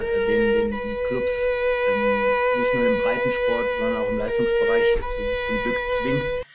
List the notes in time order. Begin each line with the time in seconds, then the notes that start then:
0.00 A#4
0.71 B4
4.28 A#4
5.01 B4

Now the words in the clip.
äh, den, den, die Clubs ähm, nicht nur im Breitensport, sondern auch im Leistungsbereich zu, zum Glück zwingt,